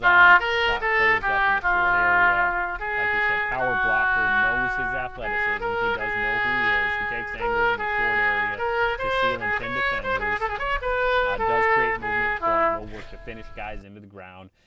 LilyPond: \new Staff \with { instrumentName = "oboe" } { \time 4/4 \tempo 4 = 150 f'4 ais'4 a'4 g'4 | f'2. gis'4~ | gis'4 fis'2.~ | fis'4 gis'4 ais'4 gis'4~ |
gis'2~ gis'8 ais'4 gis'8~ | gis'4. ais'4 c''4 gis'8 | cis''4 c''8 gis'8 a'16 gis'16 cis''8 b'4~ | b'8 a'4. gis'4 e'4 | }